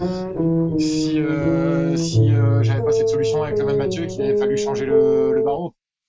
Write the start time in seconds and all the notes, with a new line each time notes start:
0.00 F#3
0.35 E3
0.69 D#3
1.41 E3
2.12 A2
2.77 A3
3.49 G#3
3.83 F#3
4.17 G#3
4.88 A3